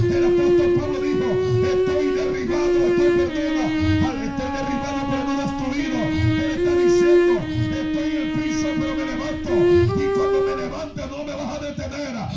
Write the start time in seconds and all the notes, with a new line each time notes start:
0.00 F4
0.82 F#4
2.46 F4
3.28 D#4
4.11 C#4
5.78 D#4
6.56 F4
7.40 D#4
9.47 F4
9.87 G4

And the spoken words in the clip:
El apóstol Pablo dijo, estoy derribado, estoy, perdona, estoy derribado pero no destruido. Él está diciendo, estoy en el piso pero me levanto. Cuando me levante no me vas a detener.